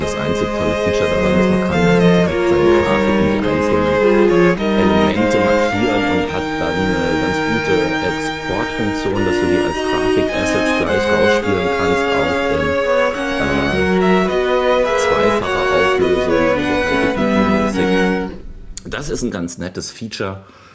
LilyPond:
<<
  \new Staff \with { instrumentName = "violin" } { \time 4/4 \tempo 4 = 105 dis''2. f''8 dis''8 | cis''2 c''4. cis''8 | dis''4 f''2 g''4~ | g''1 |
ais''2 gis''4 fis''4 | f''2 cis''4 fis''4~ | fis''8 e''8 dis''4 e''4 fis''4 | dis''8 cis''8 fis''4 e''4 fis''4 | }
  \new Staff \with { instrumentName = "violin" } { \time 4/4 c''1 | ais'2 gis'2 | ais'4 c''4 ais'2~ | ais'1~ |
ais'4 dis''2 c''4 | cis''1 | ais'4 b'2 cis''4 | b'2. ais'4 | }
  \new Staff \with { instrumentName = "viola" } { \time 4/4 gis'2. a'4 | f'4 dis'2 f'4 | dis'2 d'4 dis'4~ | dis'1 |
f'4 fis'4 dis'4 gis'4~ | gis'2. cis'4 | fis'2 gis'4 fis'4~ | fis'8 e'8 d'8 cis'8 b4 cis'4 | }
  \new Staff \with { instrumentName = "cello" } { \time 4/4 gis2 fis4 f4 | ais8 gis8 g4 gis4 g8 f8 | g4 gis4 ais4 dis4~ | dis2. dis'4 |
d'4 dis'4 c'4 gis4 | cis'2~ cis'8 b8 ais8 gis8 | fis4 b4 ais8 gis8 ais4 | b4. a8 g4 fis4 | }
>>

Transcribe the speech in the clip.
Das einzig tolle Feature daran ist, man kann direkt seine Grafiken, die einzelnen Elemente markieren und hat dann eine ganz gute Exportfunktion, dass du die als Grafikassets gleich rausspielen kannst, auch in äh, zweifacher Auflösung, also High DPI-mäßig. Das ist ein ganz nettes Feature,